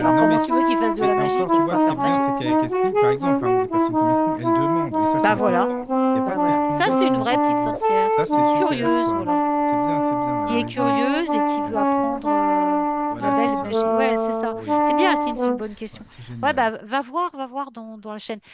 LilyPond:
\new Staff \with { instrumentName = "saxophone" } { \time 4/4 \tempo 4 = 123 dis'4 e'4 fis'4 e'8 dis'8 | cis'4 dis'8 fis'8 gis'8 cis'8 fis'8 e'8 | dis'4 e'4 dis'4 b4 | c'4 d'4 c'4 d'4 |
a'4 d'4 e'4 d'4~ | d'2 cis'4 d'4 | cis'4 d'2 cis'4 | a2 d'4. b8 | }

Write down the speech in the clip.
Bah, Alors, non, comment tu veux qu'ils fassent de Mais la magie? Encore, tu vois, ce qui est bien, c'est qu'avec Esli, par exemple, hein, ou des personnes comme Esli, elles demandent. Et ça, c'est Bah voilà. important. A Bah de voilà. Ça, c'est une vraie petite sorcière. Ça, c'est super, curieuse, voilà. C'est bien, c'est bien. Elle Qui est curieuse et qui veut Ouais, apprendre euh, Voilà, la belle ça, magie. quoi. Ouais, c'est ça. Oui, C'est bien, c'est une, c'est une bonne question. Ouais, bah, va voir, va voir dans, dans la chaîne.